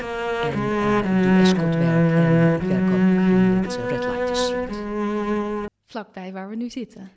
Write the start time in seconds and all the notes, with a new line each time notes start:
0.00 A#3
0.54 G#3
1.04 F#3
1.56 E3
2.60 F#3
3.65 B3
4.68 G#3